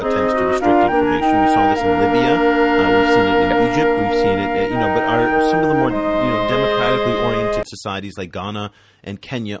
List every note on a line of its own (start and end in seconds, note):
0.00 0.60 C4
0.00 0.59 D#4
0.00 0.30 G#4
0.00 0.60 D#5
0.33 0.61 F#4
0.60 0.90 D4
0.60 0.90 F4
0.60 5.88 A#4
0.60 0.87 F5
0.87 1.19 A#3
0.87 1.19 D4
0.87 1.02 G5
1.04 1.19 G#5
1.19 1.77 D#4
1.19 1.78 D#4
1.19 1.75 G5
1.75 4.68 A#3
1.75 4.73 D4
1.75 4.69 F5
4.68 5.27 D#4
4.68 6.47 D#4
4.68 5.90 G5
5.30 5.88 D#3
5.88 7.63 G#3
5.88 7.63 C5
5.88 7.63 D#5
6.47 7.63 G#4